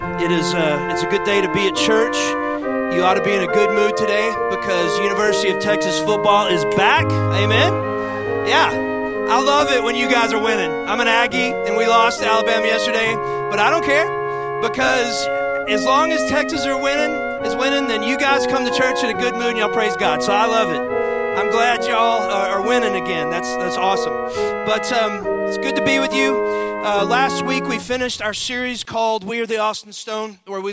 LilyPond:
<<
  \new Staff \with { instrumentName = "trumpet" } { \time 4/4 \tempo 4 = 69 c''2 d''4 dis''4 | f''8 dis''8 d''4 dis''4 c''4 | gis'4 dis''2 f''4 | fis''4 f''4 dis''4 cis''4~ |
cis''4 f''4 dis''4 f''4 | fis''4 gis''4 fis''4 dis''4 | e''4 fis''4 dis''2 | e''4 dis''4 c''4 cis''4 | }
  \new Staff \with { instrumentName = "horn" } { \time 4/4 a'2 b'4 c''4~ | c''4 ais'2 gis'4 | dis'4 gis'2. | ais'8 c''8 cis''4 c''4 gis'4~ |
gis'4 cis''4 dis''4 cis''4~ | cis''4 b'4 ais'4 b'4~ | b'4 cis''4 b'2~ | b'4 ais'4 gis'2 | }
  \new Staff \with { instrumentName = "trombone" } { \time 4/4 f'2. g'4 | f'2 dis'2 | c'4. cis'8 dis'8 c'8 cis'4~ | cis'4 ais4 dis'4 f'4~ |
f'4 gis'2. | cis'4 fis'8 f'8 fis'2 | gis'4 fis'2. | gis'4 dis'2 cis'4 | }
  \new Staff \with { instrumentName = "tuba" } { \time 4/4 f4 f'8 dis'8 d'4 c'8 ais8 | a4 ais8 gis8 g8 dis8 gis4 | gis,4 gis8 ais8 c'8 gis8 cis'8 c'8 | ais4 fis4 gis4 cis4~ |
cis4 cis'4 c'4 cis'8 b8 | ais4 b8 cis'8 fis4 b4 | ais8 gis8 ais4 b4. ais8 | gis4 g4 gis4 f4 | }
>>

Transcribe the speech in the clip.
it is uh, it's a good day to be at church. You ought to be in a good mood today because University of Texas football is back. Amen. Yeah, I love it when you guys are winning. I'm an Aggie, and we lost to Alabama yesterday, but I don't care because as long as Texas are winning is winning, then you guys come to church in a good mood and y'all praise God. So I love it. I'm glad y'all are, winning again. That's, that's awesome. But um, it's good to be with you. Uh, last week we finished our series called We Are the Austin Stone, where we